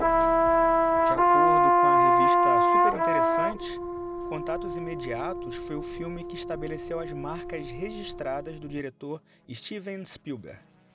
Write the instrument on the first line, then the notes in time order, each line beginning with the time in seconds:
trombone
0.00 E4
1.17 F4
2.94 E4
3.52 F4